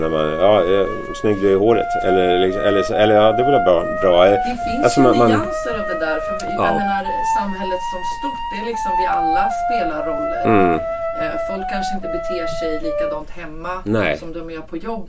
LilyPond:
\new Staff \with { instrumentName = "flute" } { \time 4/4 \tempo 4 = 145 cis''1 | f''2 dis''4 fis''4 | f''4 dis''4 fis''4 f''4~ | f''4 dis''2~ dis''8 f''8 |
g''4 a''4 ais''2~ | ais''4 a''4 g''4 f''4 | e''4 f''4 e''2 | fis''4 e''2 d''4 | }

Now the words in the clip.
När man, ja, eh, snygg du är i håret. Eller, liksom- eller, eller ja, det var bra. bra. Eh, Det finns Alltså, ju man- nyanser av det där. För vi, Ja. Jag menar samhället som stort, det är liksom vi alla spelar roller. Mm, Eh, Folk kanske inte beter sig likadant hemma Nej. som de gör på jobbet.